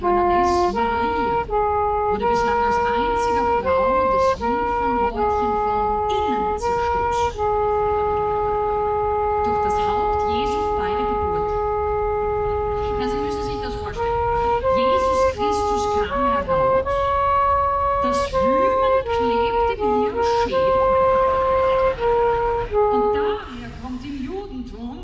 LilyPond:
\new Staff \with { instrumentName = "saxophone" } { \time 4/4 \tempo 4 = 82 f'4 ais'4 gis'4 ais'4~ | ais'4 c''4 ais'4 gis'4~ | gis'4 ais'4 gis'2~ | gis'1~ |
gis'2. ais'4 | c''4 gis'4 cis''8 c''8 cis''4~ | cis''4 c''4 ais'4 gis'8 ais'8 | c''2 ais'4 gis'4 | }